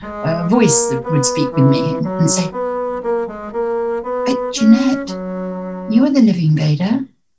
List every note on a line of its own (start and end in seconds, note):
0.01 0.51 G#3
0.51 1.01 A#3
1.03 1.51 B3
1.51 2.01 E3
2.03 2.51 F#3
2.51 3.01 B3
3.02 3.27 A#3
3.27 3.52 G#3
3.52 4.02 A#3
4.02 4.53 B3
4.55 5.06 C#4
5.07 6.05 F#3